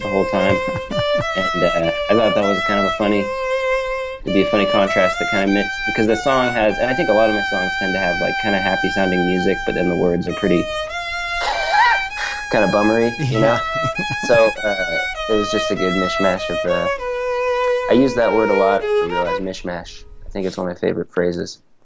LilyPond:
\new Staff \with { instrumentName = "violin" } { \time 4/4 \tempo 4 = 99 c''4. d''8 e''4 d''4 | e''4 c''2 d''4 | e''8 f''8 g''4 fis''4 g''4~ | g''1~ |
g''4 dis''4 f''4 g''4 | gis''2 e''4 gis''4 | fis''4 dis''4 e''4 dis''8 cis''8 | b'2 ais'4 gis'8 ais'16 b'16 | }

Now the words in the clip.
the whole time. and uh, I thought that was kind of a funny would be a funny contrast that kind of missed because the song has, and I think a lot of my songs tend to have like kind of happy sounding music, but then the words are pretty kind of bummery, you know. so uh, it was just a good mishmash of the. I use that word a lot. I realize mishmash. I think it's one of my favorite phrases.